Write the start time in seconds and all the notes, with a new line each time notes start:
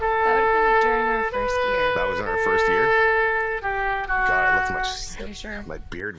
0.00 A4
1.32 B4
2.26 A4
3.62 G4
4.07 F#4